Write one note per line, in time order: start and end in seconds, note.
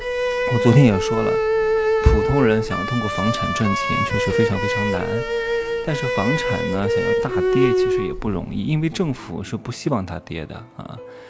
0.00 0.90 B4
0.90 2.70 A4
2.70 3.61 D5
3.64 4.09 C#5
4.09 4.31 B4
4.31 4.53 A#4
4.53 4.98 B4
4.99 5.88 A#4
5.88 6.79 B4
6.83 7.28 A#4
7.28 8.19 F#4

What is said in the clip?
我昨天也说了，普通人想要通过房产赚钱确实非常非常难，但是房产呢想要大跌其实也不容易，因为政府是不希望它跌的啊。